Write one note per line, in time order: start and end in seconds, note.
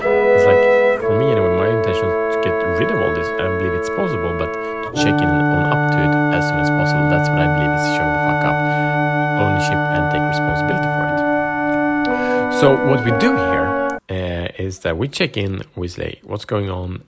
0.00 0.98 G#3
0.00 1.00 B3
0.00 1.01 B4
0.00 0.98 E5
0.98 4.91 A3
0.98 4.92 E4
0.98 12.06 A4
0.98 4.94 C#5
4.92 11.08 D3
4.92 13.04 D4
4.92 13.99 F#5
11.08 12.06 D4
12.06 13.04 B3
12.06 13.05 B4
13.05 13.99 A#3
13.05 13.99 C#4
13.05 13.99 C#5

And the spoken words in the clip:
It's like for me anyway my intention is to get rid of all this. I don't believe it's possible but to check in and own up to it as soon as possible. That's what i believe is showing the fuck up. Ownership and take responsibility for it. So what we do here uh, is that we check in we say what's going on?